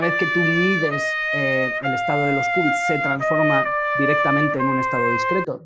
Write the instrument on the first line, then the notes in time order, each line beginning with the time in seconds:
trumpet
0.01 D5
0.90 D#5
1.83 F5
3.19 D#5
3.64 D5
4.58 C5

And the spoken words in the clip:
vez que tú mides eh, el estado de los qubits, se transforma directamente en un estado discreto.